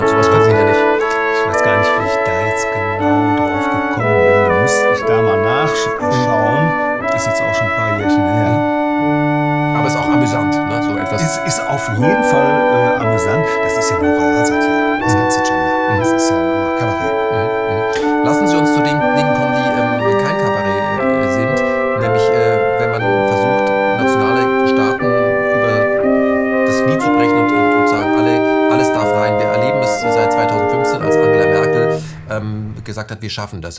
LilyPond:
<<
  \new Staff \with { instrumentName = "trumpet" } { \time 4/4 \tempo 4 = 60 a'8 b'8 cis''8 d''8 e''4 fis''4 | e''8 d''8 cis''4 d''4 e''4 | fis''1 | g''4 e''4 fis''8 g''8 a''4 |
g''2 fis''4 g''4 | ais''4 e''4 f''4 g''4~ | g''4 d''4 dis''4 f''4 | g''4 f''2 dis''4 | }
  \new Staff \with { instrumentName = "horn" } { \time 4/4 e'4 a'2. | b'4 a'2.~ | a'1 | b'4 a'2 b'4~ |
b'4 a'2 d''4~ | d''4 c''2 b'4 | g'4 d''4. c''8 ais'8 gis'8 | g'4 c''4 ais'8 gis'8 g'4 | }
  \new Staff \with { instrumentName = "trombone" } { \time 4/4 cis'8 d'8 e'2 d'8 cis'8 | b4 e'4 d'4 e'4 | d'2. e'4 | d'4 e'4 d'8 e'8 fis'4 |
e'2 d'2 | g'2 a'4 d'4 | c'4 g'2 f'4 | dis'2 d'4 ais4 | }
  \new Staff \with { instrumentName = "tuba" } { \time 4/4 a4. b8 cis'4 d'4 | gis4 a4 b4 cis'4 | d'4 d4 d'4 cis'4 | b4 cis'4 d'4 dis'4 |
e'4 cis'4 d'4 b4 | g4 c'8 b8 a4 g4 | c'4 b4 c'4 d'4 | dis'4 gis4 ais4 dis4 | }
>>